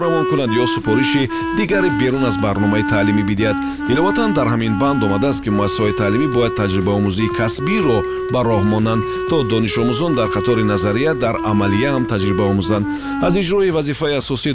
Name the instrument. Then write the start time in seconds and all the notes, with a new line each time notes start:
clarinet
0.00 F#4
0.43 E4
0.82 D4
1.26 E4
1.67 D4
2.09 C#4
2.53 D4
3.35 C#4
3.76 D4
4.61 C#4
5.45 F#4
7.16 F4
7.55 F#4
8.39 F4
8.81 F#4
9.66 G#4
10.04 F#4
11.32 E4
12.14 F#4
12.59 E4
12.79 D4
12.97 C#4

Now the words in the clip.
равон кунад ё супориши дигаре берун аз барномаи таълимӣ бидиҳад. Иловатан дар ҳамин банд банд омадааст ки муассисаҳои таълимӣ бояд таҷрибаомӯзии касбиро ба роҳ монанд то донишомӯзон дар қатори назария дар амалия ҳам таҷриба омӯзанд. Аз иҷрои вазифаи асосӣ